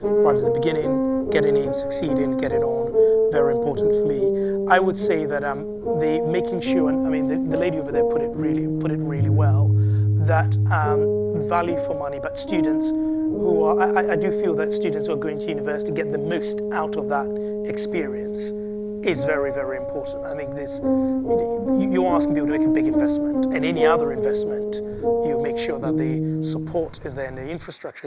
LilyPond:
\new Staff \with { instrumentName = "tuba" } { \time 4/4 \tempo 4 = 72 gis8 ais8 c'8 gis8 cis'8 c'8 ais8 a8 | ais8 gis8 g4 gis4 ais4 | c'4 cis'8 ais8 dis4 gis,4~ | gis,4 gis4 cis'4 dis'4 |
gis1~ | gis2. cis'4~ | cis'4 c'8 ais8 c'8 d'8 dis'8 d'8 | c'8 ais8 gis4 ais4 dis4 | }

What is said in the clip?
right at the beginning, getting in, succeeding, getting on, very important for me. I would say that um, the making sure, and I mean, the, the lady over there put it really put it really well, that value for money, but students who are, I, I do feel that students who are going to university get the most out of that experience is very, very important. I think this you're asking people to make a big investment, and any other investment, you make sure that the support is there and the infrastructure